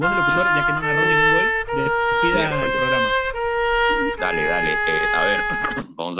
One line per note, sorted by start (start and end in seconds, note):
0.01 0.81 F4
0.81 1.64 A4
1.67 2.50 A#4
2.50 3.33 C5
3.33 4.17 A#4
4.17 5.82 G#4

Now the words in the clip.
voz de locutor, ya que no narró ningún gol, despida el programa. Dale, dale. Eh, a ver, vamos